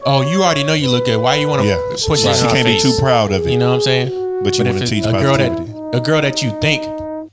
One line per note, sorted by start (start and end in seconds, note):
0.00 0.80 C#5
0.81 2.01 B4
2.01 3.23 A4
3.24 4.04 G#4
4.04 4.85 F#4
4.87 5.65 E4
5.65 7.28 D#4